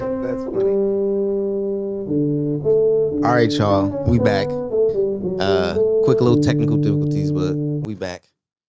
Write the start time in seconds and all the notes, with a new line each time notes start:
0.00 C4
0.53 G3
2.07 D3
2.63 A3
3.11 D3
3.66 D4
3.90 C#4
4.18 B3
4.70 A3
4.93 G3
5.23 F#3
5.45 G3
5.73 A3
6.26 D3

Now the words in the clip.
funny. All right, y'all. We back. Uh quick little technical difficulties, but we back.